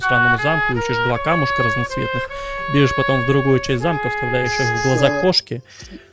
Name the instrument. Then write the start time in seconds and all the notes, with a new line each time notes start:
oboe
0.01 F#4
0.37 G#4
0.75 A#4
1.14 C#5
1.90 C5
2.29 C#5
3.80 G#4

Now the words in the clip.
сранному замку, ищешь два камушка разноцветных, бежишь потом в другую часть замка, вставляешь их в глаза кошки.